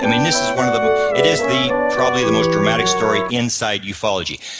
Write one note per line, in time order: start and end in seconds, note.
0.00 0.81 B3
0.00 0.30 D4
0.00 0.28 B4
0.00 0.57 G5
0.30 0.56 E4
0.30 0.58 C#5
0.56 1.11 F#4
0.56 1.40 D5
0.56 1.11 F#5
0.81 1.09 A3
1.09 1.36 G#3
1.09 1.39 B3
1.09 1.67 E5
1.36 1.64 A#3
1.36 1.68 C#4
1.36 1.94 C#5
1.66 2.21 B3
1.66 1.95 D4
1.66 2.20 D5
1.94 2.21 F#4
1.94 2.76 B4
2.20 2.78 E3
2.20 2.76 G4
2.20 3.30 C#5
2.76 3.30 F#3
2.76 3.03 F#4
2.76 3.30 A#4
3.03 3.30 E4